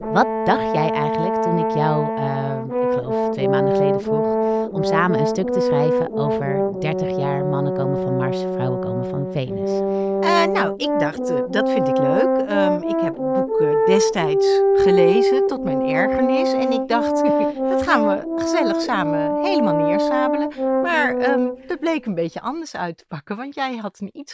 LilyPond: \new Staff \with { instrumentName = "horn" } { \time 4/4 \tempo 4 = 89 a1 | b8 a8 g4 a4 g8 a8 | b4 a8 g8 fis2~ | fis2 g2 |
d'8 b8 c'4. d'8 e'8 c'8 | a'4 g'2 c'4~ | c'4 d'4 c'8 d'8 e'4 | d'2~ d'8 c'8 b4 | }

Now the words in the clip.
Wat dacht jij eigenlijk toen ik jou, uh, ik geloof twee maanden geleden vroeg, om samen een stuk te schrijven over 30 jaar mannen komen van Mars, vrouwen komen van Venus? Uh, nou, ik dacht, uh, dat vind ik leuk. Um, ik heb het boek uh, destijds gelezen, tot mijn ergernis. En ik dacht, dat gaan we gezellig samen helemaal neersabelen. Maar um, dat bleek een beetje anders uit te pakken, want jij had een iets